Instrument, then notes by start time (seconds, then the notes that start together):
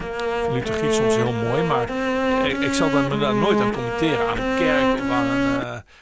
cello
0.00 A#3
0.64 A3
1.26 A#3
1.88 C4
2.51 C#4
3.11 G#3
3.73 A#3
4.37 C4
4.98 C#4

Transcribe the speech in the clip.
ik vind liturgie soms heel mooi, maar ik zal dan me daar nooit aan committeren aan een kerk of aan een